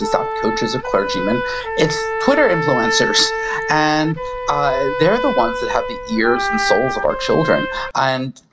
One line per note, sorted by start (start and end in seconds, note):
0.00 0.83 A4
0.83 1.63 B4
1.63 4.13 A4
4.16 6.22 B4
6.22 7.05 G4
7.08 7.91 C5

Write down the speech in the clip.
it's not coaches or clergymen. It's Twitter influencers, and uh, they're the ones that have the ears and souls of our children, and